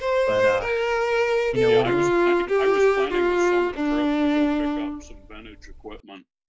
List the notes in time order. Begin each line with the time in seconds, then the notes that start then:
0.00 C5
0.60 A#4
1.55 A4
1.85 F4
2.48 G4
3.10 F4
3.75 D4